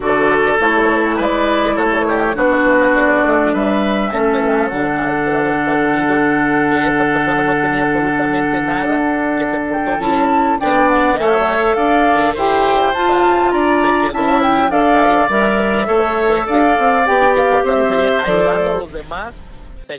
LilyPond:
<<
  \new Staff \with { instrumentName = "flute" } { \time 4/4 \tempo 4 = 102 d''4 cis''4 d''4 cis''4 | b'4 d''4 e''2 | fis''1~ | fis''1~ |
fis''8 g''8 a''4 g''8 fis''8 e''4 | f''4 g''4 a''4 ais''4 | a''8 g''8 f''4 e''2 | f''4 g''8 f''8 e''4 d''4 | }
  \new Staff \with { instrumentName = "oboe" } { \time 4/4 a'2 b'4 a'8 g'8 | fis'2 b'4 a'4~ | a'1~ | a'1~ |
a'2 d''4 cis''4 | d''4 c''2 d''4 | e''4 d''2 cis''4 | d''2 c''2 | }
  \new Staff \with { instrumentName = "clarinet" } { \time 4/4 fis'4 e'2. | d'2. cis'4 | d'1~ | d'1~ |
d'4 e'4 d'4 a'4~ | a'4 g'4 f'2 | e'4 a'4 ais'4 a'4~ | a'4 g'2 a'4 | }
  \new Staff \with { instrumentName = "bassoon" } { \time 4/4 d4 a4 gis4 a4 | b4. a8 g4 a4 | d1~ | d2. d'4~ |
d'4 cis'4 b4 a4 | d'4 e'4 f'4 d'4 | cis'4 d'4 g4 a4 | d'8 c'8 b4 c'4 f4 | }
>>